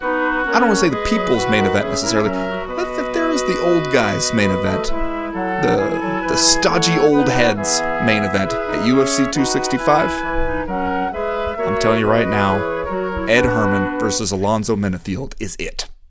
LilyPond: <<
  \new Staff \with { instrumentName = "flute" } { \time 4/4 \tempo 4 = 135 b'4 cis''4 dis''4 fis''4 | e''2 dis''2~ | dis''2. e''4 | fis''4 gis''2 fis''4~ |
fis''4 e''2.~ | e''4 fis''4 gis''2 | fis''4 e''2 dis''4 | cis''2 b'2 | }
  \new Staff \with { instrumentName = "oboe" } { \time 4/4 fis'2 b'2~ | b'8 ais'16 gis'16 ais'4 b'2~ | b'1 | a'4 gis'8 a'8 b'8 gis'8 cis''4 |
b'8 fis'8 gis'2 b'4 | cis''4 b'2. | ais'4 b'4 cis''4 b'4~ | b'4 ais'4 fis'2 | }
  \new Staff \with { instrumentName = "clarinet" } { \time 4/4 dis'4 cis'4 gis'4 fis'4 | gis'8 e'8 cis'8 fis'2~ fis'8~ | fis'2. e'4~ | e'8 dis'8 e'2. |
dis'4 b2 gis'4~ | gis'4 fis'4 e'4. dis'8 | cis'4 gis'4 fis'2 | gis'4 fis'8 e'8 d'2 | }
  \new Staff \with { instrumentName = "bassoon" } { \time 4/4 b4 ais4 gis8 fis8 e8 dis8 | cis4 fis4 b,2~ | b,2 b8 a8 gis4 | fis4 e8 fis8 e4 a4 |
b4 e2 e'8 dis'8 | cis'4 dis'4 e'4 e4 | fis4 gis4 ais4 b4 | e4 fis4 b2 | }
>>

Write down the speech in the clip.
I don't want to say the people's main event necessarily, if, if there is the old guys' main event, the the stodgy old heads main event at UFC 265. I'm telling you right now, Ed Herman versus Alonzo Menifield is it.